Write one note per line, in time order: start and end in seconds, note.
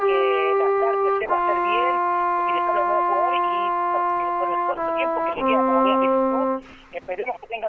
0.00 1.22 G4
1.28 4.76 F4
4.76 5.37 E4
5.39 6.62 C4